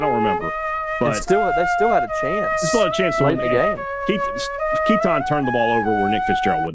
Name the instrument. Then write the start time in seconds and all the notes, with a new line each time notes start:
flute
0.00 G#4
0.40 D#5
1.26 F5
2.07 D#5
2.90 E5
3.34 D#5
3.75 C#5
4.59 D#5
4.99 E5
5.20 F#5
5.43 G#5
5.83 F#5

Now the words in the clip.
don't remember, but and still they still had a chance. They still had a chance to win the game. game. Keytaon turned the ball over where Nick Fitzgerald would